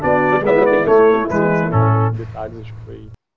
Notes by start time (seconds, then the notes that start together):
0.00 B3 D4 F#4 D5
0.42 G#3 B3 E4 E5
0.65 D5
0.85 A3 C#5
1.29 E3 G#3 B4
1.71 A2 C#4 A4